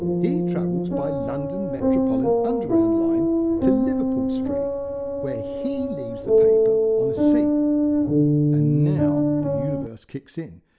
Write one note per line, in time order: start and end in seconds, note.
0.00 0.90 F3
0.90 1.80 C#4
1.80 2.23 C4
2.23 2.68 A#3
2.69 3.59 E4
3.61 4.45 C4
4.45 6.24 C#4
6.26 7.16 A3
7.16 8.06 D4
8.07 8.97 D3
8.97 9.42 D4
9.42 9.86 C#4